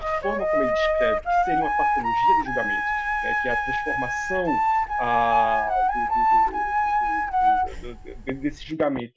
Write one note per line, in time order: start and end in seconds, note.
0.00 0.20 D#5
0.22 0.39 C#5
0.39 1.20 D#5
1.24 1.43 F5
1.43 1.61 F#5
1.61 2.01 G#5
2.03 2.43 A#5
2.45 4.45 G#5
4.45 4.85 A5
4.88 5.68 G#5
5.68 5.88 F#5
5.88 6.08 G#5
6.09 6.50 A5
6.52 7.29 G#5
7.29 7.69 F#5